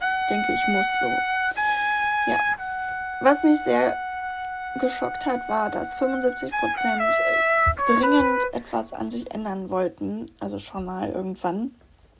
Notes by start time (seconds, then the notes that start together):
0.00 F#5
1.55 G#5
2.57 F#5
6.51 G#5
6.77 F#5
6.99 E5
7.77 C#5
8.02 B4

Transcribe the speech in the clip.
denke, ich muss so. Ja, was mich sehr geschockt hat, war, dass 75 Prozent dringend etwas an sich ändern wollten, also schon mal irgendwann.